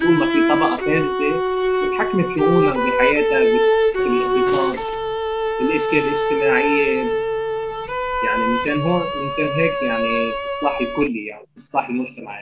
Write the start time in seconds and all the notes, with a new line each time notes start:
0.00 E4
0.80 F#4
2.37 G4
2.75 B4
3.15 A4
3.94 F#4
4.76 A4
7.87 B4
8.68 C#5